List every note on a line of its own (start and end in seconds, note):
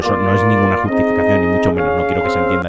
0.00 0.87 A#3
0.00 0.89 F4
0.00 0.87 A#4
0.00 0.85 D5
0.85 1.75 C4
0.85 1.74 D#4
0.85 2.62 G#4
0.85 1.73 D#5
1.74 2.18 C#4
1.74 2.62 C#4
1.74 2.62 F5
2.22 2.62 C4